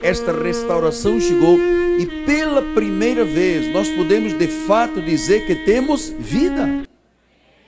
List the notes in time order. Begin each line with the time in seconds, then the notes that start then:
0.01 A#3
1.05 F4
2.08 D#4
6.30 C#4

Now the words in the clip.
esta restauração chegou, e pela primeira vez nós podemos de fato dizer que temos vida.